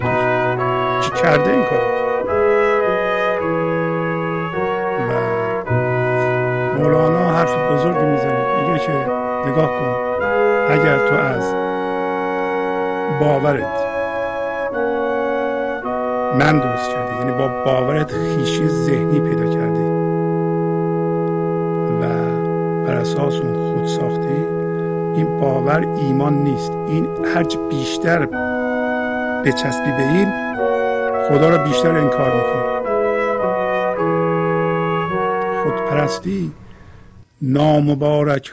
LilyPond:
<<
  \new Staff \with { instrumentName = "trumpet" } { \time 4/4 \tempo 4 = 53 b'8 cis''8 dis''4 e''8 dis''8 cis''4~ | cis''4 b'4 dis''4 cis''4 | dis''4 f''4 fis''2 | gis''4 fis''4 dis''2 |
e''1~ | e''1~ | e''4 fis''4 gis''4 fis''8 e''8 | dis''4 e''8 dis''8 cis''2 | }
  \new Staff \with { instrumentName = "horn" } { \time 4/4 fis'4 b'2. | ais'4 fis'4 b'4 cis''4 | b'2 ais'2 | cis''2 b'2~ |
b'1~ | b'1~ | b'2. cis''4 | b'2. ais'4 | }
  \new Staff \with { instrumentName = "trombone" } { \time 4/4 dis'8 e'8 fis'4 gis'2 | fis'8 e'8 dis'4 fis'2~ | fis'4 gis'4 cis'2 | e'4 cis'4 fis'2 |
gis'1~ | gis'1~ | gis'4 dis'4 e'4 fis'4~ | fis'4 e'8 fis'8 gis'4 fis'8 e'8 | }
  \new Staff \with { instrumentName = "tuba" } { \time 4/4 b,4 b8 ais8 gis8 fis8 e4 | fis4 b,4 b4 ais4 | b4 gis4 fis2 | cis'4 ais4 b2 |
e1~ | e1 | e'4 b2 ais4 | b8 ais8 gis8 fis8 e4 fis4 | }
>>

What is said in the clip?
توست. چی کرده این کارو؟ و مولانا حرف بزرگی می‌زنه. میگه که نگاه کن. اگر تو از باورت من درست کردی. یعنی با باورت خیشی ذهنی پیدا کردی. و بر اساس اون خود ساختی این باور ایمان نیست. این هرچه بیشتر بچسبی به این خدا را بیشتر انکار می‌کنی. خودپرستی نامبارک